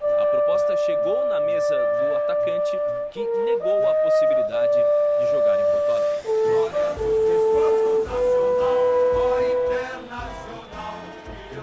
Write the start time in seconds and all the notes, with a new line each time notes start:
0.00 D5
3.15 A#4
3.60 D#5
4.51 D5
6.24 A4
6.72 D5
6.96 A4
8.09 B4